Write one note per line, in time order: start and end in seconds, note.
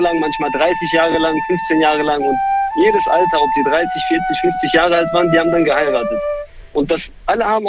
0.00 2.16 A5
2.19 2.69 G5
2.69 3.75 A5
3.75 4.84 F#5
4.88 5.66 E5
5.66 6.47 D5